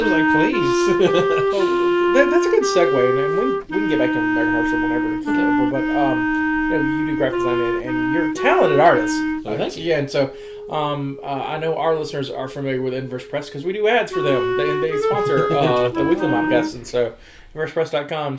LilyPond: \new Staff \with { instrumentName = "clarinet" } { \time 4/4 \tempo 4 = 115 dis'4 f'4 g'4 f'4~ | f'4 g'2 dis'4~ | dis'2 d'4 dis'4~ | dis'2 f'4 dis'4 |
fis'4 dis'4 gis'2~ | gis'1~ | gis'2. fis'4~ | fis'8 gis'16 a'16 gis'4 fis'8 e'8 dis'4 | }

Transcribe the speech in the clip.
was like, "Please." Well, that, that's a good segue, and, and we we can get back to American Horror Story whenever. Okay. But, but um, you know, you do graphic design, and, and you're a talented artist. Well, thank you. Yeah, and so um, uh, I know our listeners are familiar with Inverse Press because we do ads for them. They and they sponsor uh, the weekly podcast. and so inversepress.com.